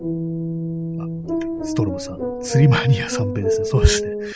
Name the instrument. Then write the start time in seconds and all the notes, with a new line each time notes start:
tuba
0.00 E3
1.27 E4
1.59 D#4
1.86 C#4
2.19 B3
2.49 A#3
3.10 B3
3.42 A3
3.71 G#3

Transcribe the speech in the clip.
あ、ストロムさん、釣りマニア三平ですね。そうですね。